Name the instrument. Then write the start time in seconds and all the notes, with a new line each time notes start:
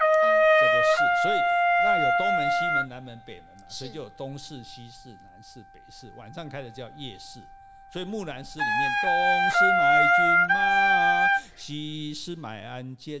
trumpet
0.00 D#5
0.96 F5
2.87 G5
8.58 G#5
9.05 G5
9.53 F5
10.48 G5